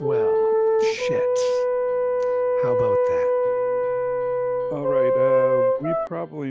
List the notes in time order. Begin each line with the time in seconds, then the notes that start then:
0.00 A4
0.98 B4
4.82 C5
5.83 E5